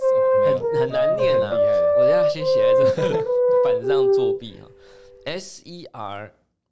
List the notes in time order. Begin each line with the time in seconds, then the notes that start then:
0.00 C5
0.60 A#4
0.90 D#5
1.18 C5
1.49 D5
2.37 C5
2.97 B4
3.10 A4
3.25 B4
3.82 G4